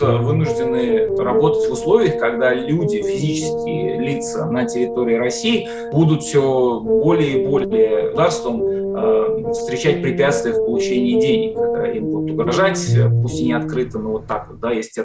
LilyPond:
\new Staff \with { instrumentName = "tuba" } { \time 4/4 \tempo 4 = 140 ais,4 ais4 a8 g8 a4 | ais2~ ais8 gis8 g8 dis8 | ais1~ | ais1 |
a4 g4 a4 ais4 | g4 a4 ais4 f4 | ais8 a8 g4 a4 ais4 | dis4 f4 ais,4 dis4 | }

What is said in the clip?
вынуждены работать в условиях, когда люди, физические лица на территории России будут все более и более государством э, встречать препятствия в получении денег. Э, им будут угрожать, пусть и не открыто, но вот так вот, да, если тебя